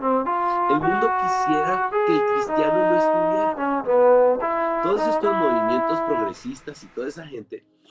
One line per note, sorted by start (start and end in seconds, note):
0.00 0.25 C4
0.25 0.80 F4
0.82 1.91 F#4
1.91 2.46 G#4
2.47 3.56 D#4
3.56 3.84 C#4
3.84 4.39 B3
4.41 4.96 E4
4.96 5.23 D#4
5.23 6.33 E4